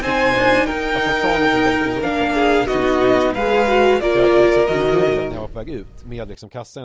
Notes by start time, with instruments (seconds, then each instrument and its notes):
0.00 cello C4, viola D#4, violin C5 G#5
0.35 cello D4
0.65 cello D#4, violin A#4 G5
2.01 cello A#3, viola D4, violin F5
2.34 violin G#4
2.66 cello B3, viola D#4, violin F#4 D#5
3.33 cello G#3, viola G#4, violin B4 F5
3.67 viola F#4
4.00 cello A#3, viola F4, violin A#4 D5
4.66 cello D#3, viola F#4, violin D#5